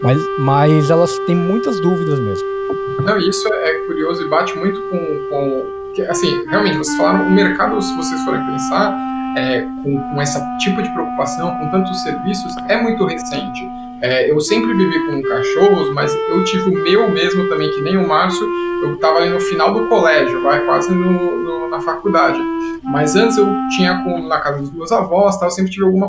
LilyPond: \new Staff \with { instrumentName = "clarinet" } { \time 4/4 \tempo 4 = 79 g'1~ | g'1 | f'8 dis'8 d'4 c'2~ | c'4 b2.~ |
b2. e'4 | g'4 a'4 g'2 | f'4 g'4 f'2~ | f'4 e'4 c'2 | }